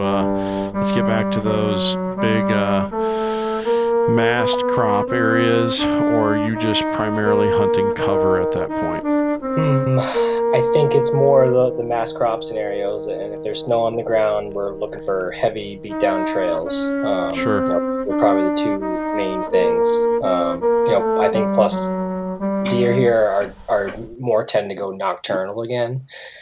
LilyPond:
\new Staff \with { instrumentName = "bassoon" } { \time 4/4 \tempo 4 = 83 g,4 g4 fis4 g4 | a4 ais4 b4 c'4 | d'4 dis'4 ais4 dis4 | dis'8 d'8 c'4 ais2 |
dis1~ | dis2 dis'4 cis'4 | c'4 d'4 dis'4 ais4 | c'8 ais8 a8 g8 fis4 g4 | }